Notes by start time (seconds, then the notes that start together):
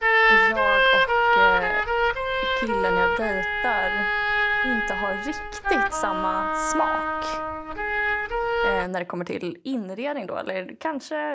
0.01 A4
0.55 C5
1.07 A#4
1.61 G#4
1.86 A#4
2.15 C5
2.67 A#4
3.20 G#4
5.64 G4
5.89 D#4
7.75 G#4
8.30 A#4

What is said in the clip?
jag och eh, killen jag dejtar inte har riktigt samma smak eh, när det kommer till inredning då, eller kanske